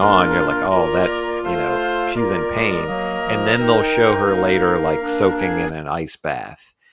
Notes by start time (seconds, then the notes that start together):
0.00 A#2 D4 F4 A#4
0.70 A#3 F4 A#4 D5
1.42 A3 C5 F5
2.14 A#3 A#4 D5
2.51 G#3
2.85 F#3 A#3 D#5
3.24 F3
3.57 D#3 D#4 G5
4.25 A#3 F5
5.00 D4
5.37 G#4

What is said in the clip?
on, you're like, oh, that you know, she's in pain. And then they'll show her later, like soaking in an ice bath